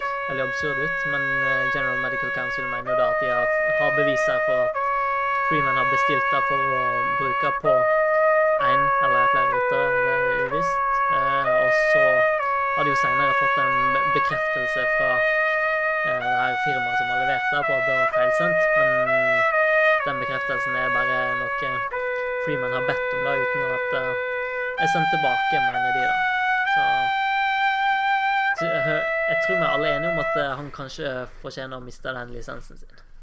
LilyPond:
\new Staff \with { instrumentName = "trumpet" } { \time 4/4 \tempo 4 = 63 cis''2. dis''4~ | dis''4 cis''2. | dis''4 cis''4 b'4 cis''4 | dis''4 cis''2 dis''4~ |
dis''4 fis''4. e''8 dis''4 | e''8 dis''8 cis''2 b'4~ | b'2 g''4 fis''4 | g''2 e''2 | }